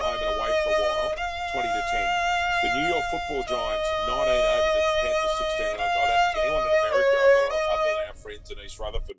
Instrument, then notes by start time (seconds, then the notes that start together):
violin
0.00 D#5
1.16 F5
3.47 D#5
5.78 F5
6.34 D#5
6.92 C#5
7.49 D#5